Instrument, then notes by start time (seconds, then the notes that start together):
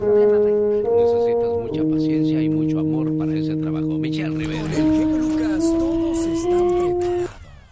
tuba
0.00 G#3
0.83 A#3
1.70 D#3
4.74 D#4
5.57 E4
6.43 F4